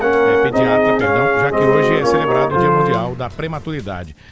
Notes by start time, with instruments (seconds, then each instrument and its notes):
0.00 tuba A#3, trombone C#4, horn A#4, trumpet F#5
0.51 tuba C4, trombone D#4, horn G#4, trumpet D#5
1.00 tuba C#4, trombone C#4, trumpet F5
1.50 tuba G#3, trombone C4, trumpet D#5
1.79 horn F#4
2.00 tuba A#3, trombone C#4, horn F4, trumpet C#5
2.25 trombone D#4, horn G4
2.50 tuba F3, trombone F4, horn A4, trumpet C5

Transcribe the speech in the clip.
É, pediatra, perdão, já que hoje é celebrado o Dia Mundial da Prematuridade.